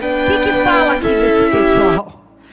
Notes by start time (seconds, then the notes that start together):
0.00 B3 D4 B4 G5
1.00 C#4 E4 A4 E5
1.51 G4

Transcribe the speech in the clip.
O que, que fala aqui desse pessoal?